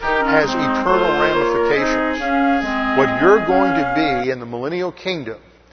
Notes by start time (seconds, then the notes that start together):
0.00 D#3 D#4 G4 A#4
0.20 C#4 F4
0.40 G#3 C4 D#4 C5
0.86 A3 F4 C5
1.31 A#3 C#5
1.55 A#4
1.70 C4 G#4 D#5
1.77 D#4
2.18 C#4 F5
2.61 G#3 C4 D#5
3.46 C#4 F5